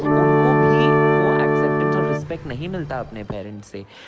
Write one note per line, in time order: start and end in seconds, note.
0.00 2.21 D3
0.00 2.22 A3
0.00 2.23 F#4
0.00 2.25 D5